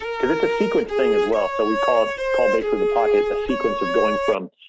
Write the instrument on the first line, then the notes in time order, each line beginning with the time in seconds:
violin
0.00 A#4
0.89 G#4
1.33 C#5
2.17 C5
2.61 G#4
3.48 C#5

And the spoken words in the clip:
because it's a sequence thing as well so we call it call basically the pocket a sequence of going from